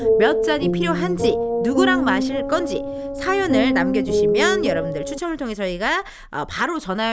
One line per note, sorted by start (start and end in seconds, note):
0.00 0.58 A3
0.61 1.19 F3
1.19 1.72 A#3
1.72 2.29 C4
2.29 3.44 C#4
3.49 4.06 C4
4.07 4.62 G#3
4.62 5.18 C#4